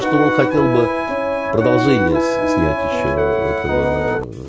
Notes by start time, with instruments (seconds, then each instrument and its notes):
0.00 tuba D#4, trombone F#4, horn B4, trumpet F#5
0.50 trombone E4, trumpet G#5
0.56 tuba E4
1.07 tuba C#4, horn C#5
1.59 tuba D#4, trombone F#4, trumpet F#5
1.84 horn B4
2.12 tuba E4, trombone E4, trumpet G#5
2.38 tuba D#4
2.61 tuba C#4, horn C#5
2.91 tuba B3
3.16 tuba A3, trumpet F#5
3.66 tuba B3, trombone D#4, horn B4
3.97 horn A4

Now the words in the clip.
что он хотел бы продолжение снять еще этого